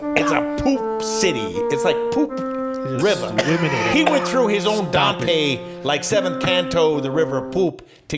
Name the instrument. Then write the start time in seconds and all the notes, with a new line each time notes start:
bassoon
0.00 D4
0.73 A3
1.53 A#3
2.27 C4
3.06 F3
6.13 C4
6.90 C3